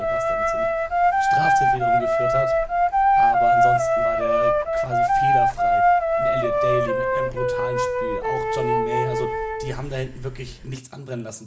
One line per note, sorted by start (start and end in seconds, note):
0.00 0.89 E5
0.89 1.11 F5
1.11 1.78 G5
1.79 2.00 F5
2.00 2.66 E5
2.68 2.90 F5
2.91 3.33 G5
3.33 3.78 F5
3.78 4.19 E5
4.19 4.64 D5
4.64 4.87 E5
4.90 5.07 F5
5.07 5.52 G5
5.57 6.00 F5
6.00 6.42 E5
6.42 6.87 D5
6.87 7.31 C5
7.35 8.22 B4
8.22 9.77 A4